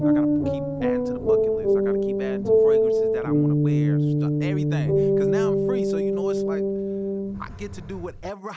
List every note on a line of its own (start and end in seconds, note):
0.00 0.41 D4
0.42 0.80 C#4
0.80 1.20 B3
1.25 1.63 A3
1.63 2.44 G3
2.44 3.24 A3
3.24 4.86 D3
4.87 7.30 G3